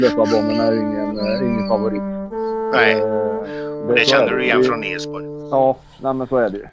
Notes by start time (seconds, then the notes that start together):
0.00 D4
1.17 G3
2.29 A3
3.42 D3